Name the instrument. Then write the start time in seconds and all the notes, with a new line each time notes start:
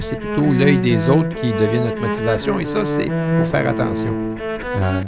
cello
0.01 A3
0.21 G#3
0.45 F#3
0.88 E3
1.34 A3
1.97 G#3
2.18 A3
2.40 C#3
2.63 D3
3.07 E3
3.50 A2
4.38 A3
4.62 B3
4.82 C#4